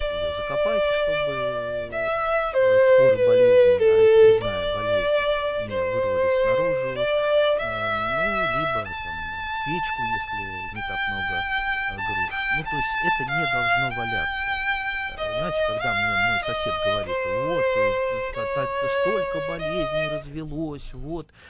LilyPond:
\new Staff \with { instrumentName = "violin" } { \time 4/4 \tempo 4 = 95 d''2. e''4 | c''4 b'4 a'4 d''4~ | d''4 c''2 d''4 | e''2 a''2~ |
a''4 g''2 a''8 g''8 | a''4 f''4 g''2 | dis''4 f''4 dis''4 c''4~ | c''4 cis''2 dis''4 | }